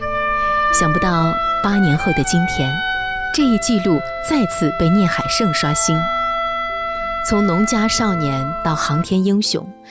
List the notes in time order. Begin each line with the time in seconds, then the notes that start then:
0.00 D5
1.12 E5
1.71 F#5
1.98 G5
2.23 F#5
3.39 E5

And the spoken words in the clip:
想不到八年后的今天，这一记录再次被聂海胜刷新。从农家少年到航天英雄，